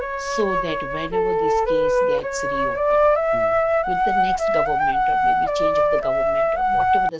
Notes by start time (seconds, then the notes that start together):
0.00 C#5
1.11 A4
1.65 B4
2.22 C#5
2.75 D5
3.15 E5
3.83 F#5
4.38 E5
4.65 F#5
4.79 G5
4.92 F#5
5.46 D5
6.01 E5
6.56 F#5